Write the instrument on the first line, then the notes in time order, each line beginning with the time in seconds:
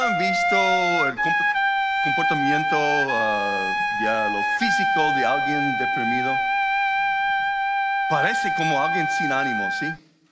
trumpet
0.00 F5
1.16 G#5
1.54 G5
3.07 G#5
4.60 G5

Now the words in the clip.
han visto el comportamiento, uh, ya lo físico de alguien deprimido. Parece como alguien sin ánimo, ¿sí?